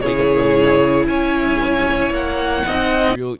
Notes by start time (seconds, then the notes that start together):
0.00 C#3 E4 G#4 C#5
1.07 C#4 C#5 G#5
2.10 A#3 F#5
2.66 C4 D#4 D#5